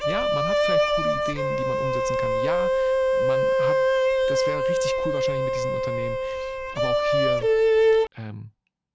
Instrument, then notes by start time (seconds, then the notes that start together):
violin
0.00 D5
1.36 C5
6.75 D5
7.41 A4